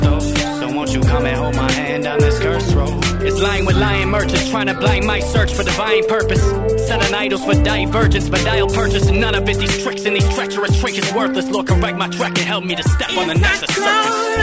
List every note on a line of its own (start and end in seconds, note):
0.00 0.80 D4
0.80 1.07 C4
1.09 1.58 B3
1.58 1.85 C4
1.86 2.12 B3
2.12 2.38 A3
2.39 2.65 G3
2.65 3.18 F3
3.19 3.72 G3
3.73 4.23 C3
4.23 4.76 C4
4.77 5.83 B3
5.86 6.39 A3
6.40 6.62 G3
6.62 6.88 A3
6.92 7.18 A#3
7.18 7.43 C4
7.43 7.96 D4
7.96 8.50 D3
8.51 11.16 G3
11.16 11.68 C4
11.68 12.74 F3